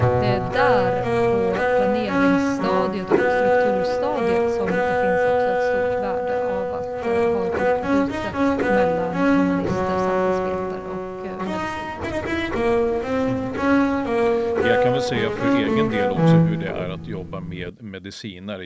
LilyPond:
\new Staff \with { instrumentName = "double bass" } { \time 4/4 \tempo 4 = 115 b,4 b4 ais4 b4 | cis'4 fis4 b2 | ais4 b2.~ | b4. ais4 b8 cis'8 dis'8 |
cis'8 b4 cis'4 fis4.~ | fis2 dis'4 e'16 dis'16 e'8 | ais4 c'4 cis'4 ais4 | b4 gis8 cis'8 a8 b8 e4 | }